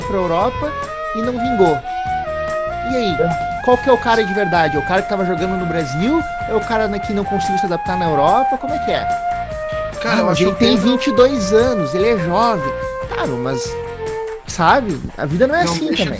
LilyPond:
\new Staff \with { instrumentName = "flute" } { \time 4/4 \tempo 4 = 133 b'4. cis''8 dis''4 f''4 | fis''4 dis''4 f''2 | gis''4 g''2 f''4~ | f''1 |
g''4 gis''4 g''4 f''4~ | f''4 dis''4 d''2 | c''4 d''2 c''4~ | c''4 ais'2 a'4 | }